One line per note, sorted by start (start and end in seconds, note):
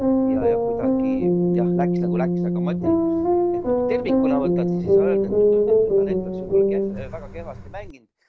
0.00 0.41 C4
0.41 0.81 A#3
0.81 1.19 C4
1.19 2.81 F3
2.83 3.23 E4
3.23 3.64 F4
3.64 4.05 B3
4.07 4.43 C4
4.43 4.83 F3
4.87 5.27 G3
5.31 5.66 G#3
5.66 5.87 A3
5.88 6.08 G3
6.08 6.48 F#3
6.50 6.90 G3